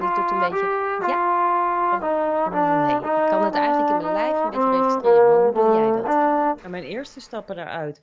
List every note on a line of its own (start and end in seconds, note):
0.00 0.50 F4
0.51 1.01 G4
1.01 2.01 F4
2.01 2.51 D#4
2.52 3.02 D4
3.03 3.52 D#4
3.52 4.02 D4
4.02 4.52 D#4
4.53 5.02 C4
5.02 5.53 A#3
5.53 6.03 A3
6.07 6.57 D4